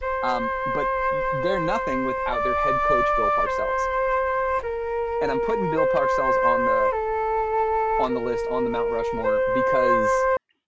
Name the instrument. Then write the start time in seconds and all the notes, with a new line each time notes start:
flute
0.01 C5
2.31 D5
3.46 C5
4.62 A#4
5.76 C5
6.92 A4
8.08 A#4
9.23 C5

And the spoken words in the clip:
Um, but they're nothing without their head coach Bill Parcells. And I'm putting Bill Parcells on the on the list on the Mount Rushmore because